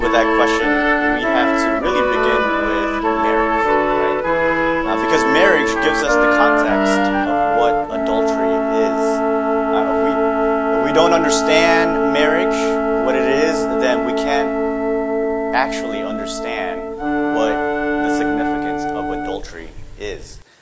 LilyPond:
<<
  \new Staff \with { instrumentName = "flute" } { \time 4/4 \tempo 4 = 99 cis''4 fis''4 e''4 d''4~ | d''4 cis''4 b'2 | cis''2 d''4 e''8 f''16 g''16 | f''4 e''2.~ |
e''1~ | e''1~ | e''1 | fis''1 | }
  \new Staff \with { instrumentName = "oboe" } { \time 4/4 a'2. b'4~ | b'4 a'2 gis'4 | a'4. g'8 f'4 ais'4 | a'1~ |
a'1~ | a'1~ | a'1~ | a'1 | }
  \new Staff \with { instrumentName = "clarinet" } { \time 4/4 e'4 d'4 e'4 fis'4 | e'2 fis'4 e'4~ | e'2 d'2~ | d'4 cis'2.~ |
cis'1~ | cis'1~ | cis'1 | d'1 | }
  \new Staff \with { instrumentName = "bassoon" } { \time 4/4 a4 d'4 cis'4 b8 a8 | gis4 a4 d4 e4 | a2 ais8 a8 g4 | d4 a2.~ |
a1~ | a1~ | a1 | d1 | }
>>